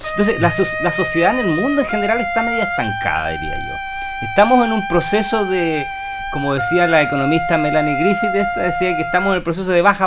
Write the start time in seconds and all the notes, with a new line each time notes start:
0.03 D#5
1.88 F5
2.79 G5
6.56 F5